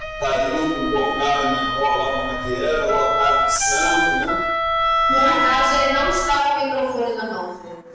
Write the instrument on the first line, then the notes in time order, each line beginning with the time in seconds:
oboe
0.00 D#5
2.87 E5
3.59 G5
4.26 E5